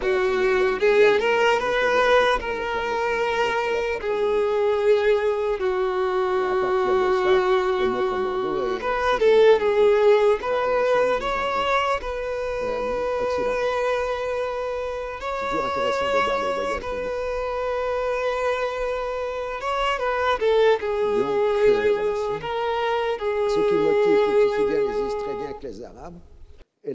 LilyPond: \new Staff \with { instrumentName = "violin" } { \time 4/4 \tempo 4 = 75 fis'4 gis'8 ais'8 b'4 ais'4~ | ais'4 gis'2 fis'4~ | fis'2. b'8 a'8 | gis'4 b'4 cis''4 b'4~ |
b'2. cis''4~ | cis''4 b'2.~ | b'8 cis''8 b'8 a'8 gis'2 | ais'4 gis'2. | }